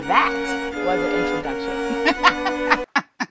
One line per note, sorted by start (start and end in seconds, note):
0.00 0.71 A#3
0.00 0.73 C#4
0.00 0.73 A#4
0.00 0.71 F#5
0.71 1.44 B3
0.71 1.44 D4
0.71 1.42 G#4
0.71 1.42 F5
1.42 2.16 A#3
1.42 2.15 C#4
1.42 2.14 A#4
1.42 2.84 F#5
2.15 2.84 B3
2.15 2.84 D4
2.15 2.84 B4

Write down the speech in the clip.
that was an introduction.